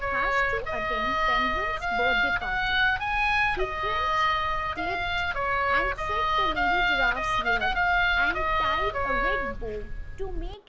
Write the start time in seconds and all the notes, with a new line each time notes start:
0.00 C#5
0.65 D#5
1.80 F5
2.40 F#5
2.99 G#5
3.58 D#5
4.76 F5
5.34 C#5
5.97 D#5
6.55 F5
7.15 D#5
7.44 F5
7.60 F#5
7.74 F5
8.34 D#5
8.93 C#5